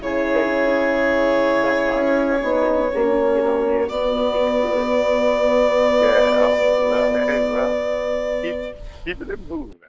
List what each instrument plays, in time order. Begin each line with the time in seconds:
0.00 bassoon C#3, horn E4, oboe G#4, violin C#5
1.93 bassoon C#4
2.41 bassoon B3, horn D#4
2.91 bassoon A#3, horn C#4, oboe F#4
3.88 horn B3, bassoon B3, violin D5